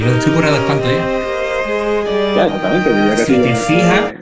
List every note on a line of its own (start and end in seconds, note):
0.00 0.40 D#4
0.00 1.63 G4
0.00 0.80 A#4
0.00 2.47 D#5
0.40 0.80 C#4
0.80 1.21 C4
0.80 2.04 C5
1.23 1.64 A#3
1.63 2.05 G#3
1.63 2.45 G#4
2.05 2.46 G3
2.05 2.46 D5
2.45 3.28 D#3
2.45 3.68 A#4
2.45 3.30 D#5
2.45 3.29 G5
3.29 4.11 A#3
3.29 4.11 D5
3.29 4.11 F5
3.69 4.10 G#4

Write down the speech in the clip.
yo estoy curado de espanto ya. Ya, exactamente. Yo ya casi Si te fijas,